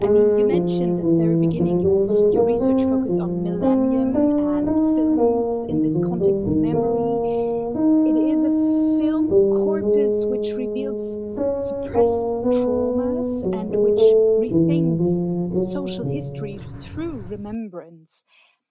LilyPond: \new Staff \with { instrumentName = "tuba" } { \time 4/4 \tempo 4 = 116 gis4 f4 e4 f8 g8 | gis8 ais8 c'4 f4 c'4 | d'4 dis'4 ais4 dis8 f8 | g8 dis8 ais2 dis'4~ |
dis'2 g4 gis4~ | gis2 cis'4 ais4 | b2 fis8 gis8 a4 | e4 f4 fis4 cis4 | }